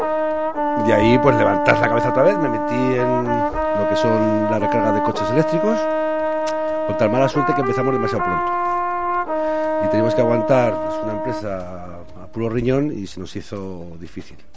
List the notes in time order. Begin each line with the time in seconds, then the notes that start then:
0.00 D#4
0.54 D4
2.97 D#4
3.25 D4
3.53 D#4
4.59 D4
5.15 D#4
7.35 F4
7.62 G4
8.18 F4
9.27 D#4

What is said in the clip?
De ahí, pues levantar la cabeza otra vez, me metí en lo que son la recarga de coches eléctricos, con tal mala suerte que empezamos demasiado pronto. Y teníamos que aguantar pues, una empresa a puro riñón y se nos hizo difícil.